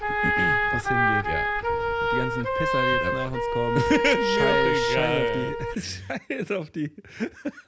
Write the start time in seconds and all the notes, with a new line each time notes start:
0.00 G#4
0.84 G4
1.23 G#4
1.63 A#4
2.44 C5
3.33 A#4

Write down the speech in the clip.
wo, es hingeht. ja, genau. Die ganzen Pisser, die jetzt Ja. nach uns kommen. Scheiß, egal, Scheiß auf die. Scheiß auf die.